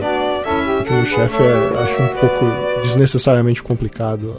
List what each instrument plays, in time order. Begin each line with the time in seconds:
0.00 double bass B3, saxophone D4 F#4, violin D5
0.44 double bass C#4, saxophone E4 A4, violin E5
0.63 saxophone G4
0.84 double bass D4, saxophone F#4 A4, violin F#5
1.09 saxophone G#4 B4
1.27 double bass A3, saxophone A4 C#5, violin E5
1.49 saxophone G4
1.72 double bass A#3, saxophone F#4, violin F#5
1.92 violin E5
2.13 double bass B3, saxophone B4, violin D5